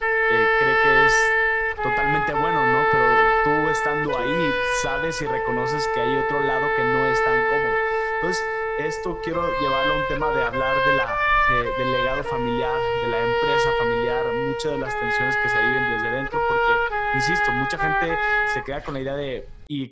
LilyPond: \new Staff \with { instrumentName = "oboe" } { \time 4/4 \tempo 4 = 103 a'2. gis'4 | a'2. b'4~ | b'4 a'2.~ | a'1 |
c''4. ais'8 c''4 d''4 | c''4 ais'2.~ | ais'4. gis'2~ gis'8 | ais'4 gis'4. g'8 gis'4 | }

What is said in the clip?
eh, cree que es totalmente bueno, ¿no? Pero tú estando ahí, sabes y reconoces que hay otro lado que no es tan cómodo. Entonces, esto quiero llevarlo a un tema de hablar de la, eh, del legado familiar, de la empresa familiar, muchas de las tensiones que se viven desde dentro, porque, insisto, mucha gente se queda con la idea de, y